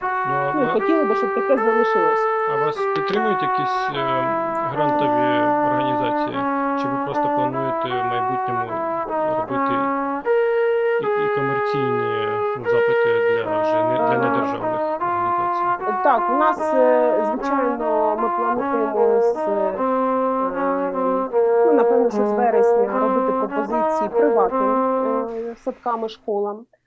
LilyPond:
\new Staff \with { instrumentName = "trombone" } { \time 4/4 \tempo 4 = 76 fis'4 g'4 a'4. g'8 | fis'4 e'4 d'2 | cis'4 d'8 e'8 fis'4 e'8 dis'8 | cis'4 ais'4 gis'2 |
ais'4 dis'4 cis'8 dis'8 f'4 | fis'8 f'8 dis'4 cis'8 dis'8 f'8 cis'8 | ais8 dis'8 c'4 cis'8 c'8 ais4 | gis8 ais8 c'8. cis'16 dis'8 ais8 c'4 | }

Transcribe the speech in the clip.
Ну, а, ну і хотіли би, щоб таке залишилось. А вас підтримують якісь е, грантові організації? Чи ви просто плануєте в майбутньому робити і і комерційні ну, запити для вже не для е, недержавних організацій? Так, у нас е, звичайно ми плануємо з е, ну напевно, що з вересня робити пропозиції приватним е, садкам школам